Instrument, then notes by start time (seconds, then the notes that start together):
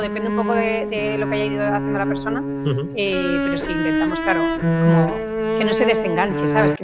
cello
0.00 G#3
0.96 C#3
3.12 C#4
3.65 D#4
4.10 E4
4.61 E3
5.08 A3
6.29 D3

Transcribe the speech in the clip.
depende un poco de, de lo que haya ido haciendo la persona. Eh, pero sí, intentamos, claro, como que no se desenganche, ¿sabes? Que